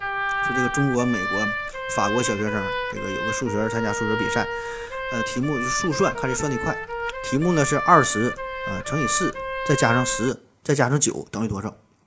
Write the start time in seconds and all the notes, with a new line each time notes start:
0.00 G4
0.97 D5
1.73 C5
2.45 B4
2.95 C5
3.45 A#4
4.90 C5
5.42 D5
5.90 C5
6.14 A#4
6.38 A4
6.88 A#4
7.12 C5
7.40 D5
8.37 C5
8.84 D5
9.34 C5